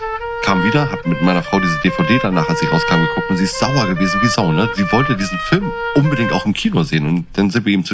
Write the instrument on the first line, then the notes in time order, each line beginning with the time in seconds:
oboe
0.00 A4
0.19 A#4
1.04 C5
1.43 D5
1.86 C5
2.31 A#4
3.52 C5
3.95 D5
4.38 A#4
4.76 D5
5.17 D#5
5.61 A#4
6.04 C5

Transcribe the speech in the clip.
kam wieder, hab mit meiner Frau diese DVD danach, als sie rauskam, geguckt und sie ist sauer gewesen wie Sau, ne? Sie wollte diesen Film unbedingt auch im Kino sehen und dann sind wir eben zu